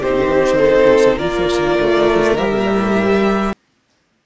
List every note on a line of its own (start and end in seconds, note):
0.00 1.19 C4
0.00 1.18 D#4
0.00 0.58 G4
0.00 1.18 C5
0.58 1.16 A4
1.16 1.78 A#3
1.16 2.36 F4
1.16 3.52 A#4
1.16 2.36 D5
1.80 2.38 A3
2.37 3.53 G3
2.37 3.53 G4
2.37 3.53 E5